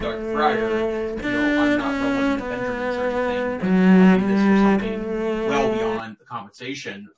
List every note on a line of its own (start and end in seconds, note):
0.00 1.17 A3
1.22 1.80 D4
1.80 2.39 C#4
2.39 3.59 B3
3.62 4.19 F#3
4.19 4.79 G3
4.81 6.00 A3